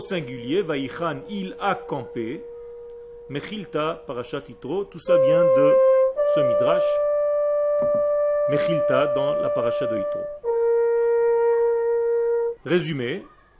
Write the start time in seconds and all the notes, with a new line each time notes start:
0.00 A#4
5.06 C5
6.16 D5
10.44 A#4